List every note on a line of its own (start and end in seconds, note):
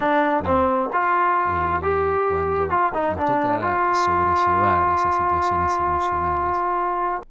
0.00 0.43 D4
0.44 0.89 C4
0.92 1.82 F4
1.82 2.70 G4
2.70 2.92 F4
2.94 3.16 D#4
3.17 3.61 D4
3.61 7.22 F4